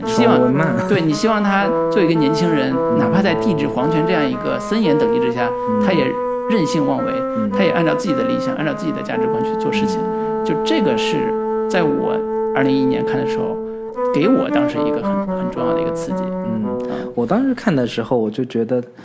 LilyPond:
\new Staff \with { instrumentName = "bassoon" } { \time 4/4 \tempo 4 = 112 a4 fis4 gis4 e4 | a4 e4 a,4 a4 | gis4 ais4 b2~ | b4 c'4 b4 c'4 |
gis4 a2.~ | a1~ | a2 b8 c'8 d'8 d8 | g8 fis8 e4 fis4 b,4 | }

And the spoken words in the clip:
你希望对你希望他作为一个年轻人，哪怕在帝制皇权这样一个森严等级之下，他也任性妄为，他也按照自己的理想，按照自己的价值观去做事情。就这个是在我二零一一年看的时候，给我当时一个很很重要的一个刺激。嗯。啊，我当时看的时候，我就觉得